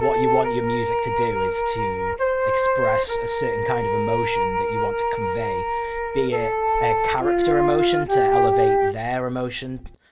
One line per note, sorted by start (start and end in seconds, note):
0.00 0.43 A4
0.43 2.17 A#4
2.19 3.06 C5
3.08 6.31 A#4
6.31 7.18 A4
7.19 8.06 F4
8.08 8.94 G4